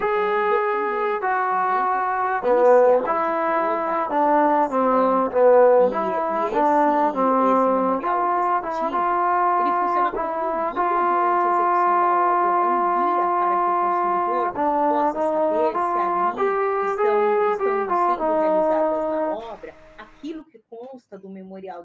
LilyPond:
\new Staff \with { instrumentName = "trombone" } { \time 4/4 \tempo 4 = 99 gis'2 fis'2 | b4 e'4.~ e'16 d'4 c'16~ | c'8. b4 e'4 d'4 c'16~ | c'4~ c'16 f'4 e'8 f'4~ f'16~ |
f'8. e'4 f'2~ f'16~ | f'1 | d'4 dis'4 f'4 g'4 | gis'4 g'8 f'8 dis'2 | }